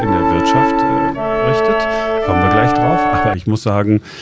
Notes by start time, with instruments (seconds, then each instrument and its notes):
0.00 bassoon C#4, clarinet E4, oboe A4, flute A5
1.13 bassoon A3, clarinet A4, oboe C#5, flute E5
2.20 bassoon D4, oboe D5
2.26 flute F#5
2.81 oboe C#5